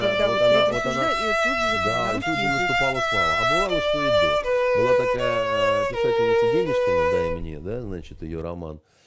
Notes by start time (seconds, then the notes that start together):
0.00 D5
0.72 E5
2.21 F5
2.94 E5
3.68 D5
4.43 B4
5.19 C#5
5.93 A#4
6.65 B4